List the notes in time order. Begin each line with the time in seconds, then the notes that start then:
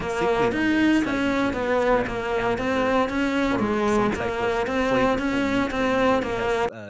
0.00 A#3
0.52 D#4
1.04 C#4
1.53 B3
2.06 A#3
2.58 C4
3.09 C#4
3.59 G#3
4.15 A#3
4.67 C4
5.18 C#4
5.70 C4
6.22 A#3